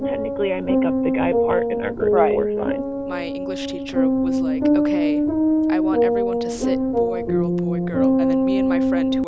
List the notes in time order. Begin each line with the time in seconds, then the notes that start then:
0.00 C#4
0.67 C4
1.30 A#3
1.99 G#3
2.64 C#4
3.94 C4
4.61 D4
5.27 D#4
5.93 A#3
6.61 C4
6.93 A#3
7.27 F3
7.93 C4